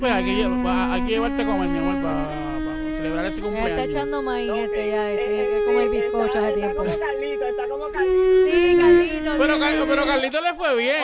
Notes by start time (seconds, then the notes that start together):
0.00 B3
1.13 C#4
2.30 D#4
3.41 G#4
7.95 F#4
8.50 F4
9.06 D#4